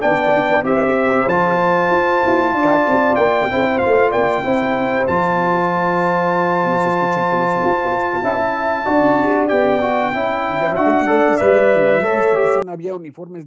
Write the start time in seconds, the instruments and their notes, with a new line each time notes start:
0.00 tuba B3, trombone D4, horn D5, trumpet G5
0.62 tuba C4, trombone G4, horn C5, trumpet E5
1.26 tuba F3, trombone F4, trumpet A5
1.90 tuba F4
2.24 tuba E4
2.54 tuba D4, horn D5
2.87 tuba C4
3.15 tuba A#3, trumpet G5
3.49 tuba C4, trombone E4, horn C5
3.78 trombone F4, trumpet F5
3.85 tuba A3
4.10 tuba A#3, horn D5, trumpet G5
4.43 tuba C4, trombone E4, horn C5
5.07 tuba F3, trombone F4, trumpet A5
7.63 tuba F4
8.22 tuba C#4, trombone E4, horn E5
8.85 tuba D4, trombone F#4, horn D5
9.47 tuba B3, trombone G4, trumpet G5
9.81 trombone F#4
10.12 tuba C#4, trombone E4, horn E5
10.75 tuba D4, trombone F#4, trumpet F#5
11.06 trombone A4, horn D5
11.37 tuba G3, trombone B4, trumpet E5
12.01 tuba A3, trombone A4, horn C#5
12.34 trombone G4